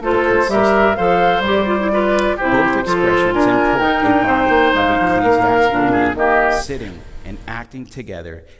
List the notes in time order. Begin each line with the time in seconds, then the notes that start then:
0.00 A3 F4 A4 C5
0.47 G3 G4 A#4 E5
0.94 F3 A4 C5 F5
1.39 G3 G4 D5
1.66 F4
1.79 E4
1.91 F4 B4
2.36 C3 E4 G4 C5
2.84 F3 F4 A4
3.33 D4 A#4 G#5
3.79 D#4 G5
4.02 D4
4.27 C4 C5
4.48 A#3
4.73 G#3 F5
5.00 F3
5.22 A#3 A#4
5.69 A#2 D4
5.91 G#4
6.14 D#3 A#3 G4 D#5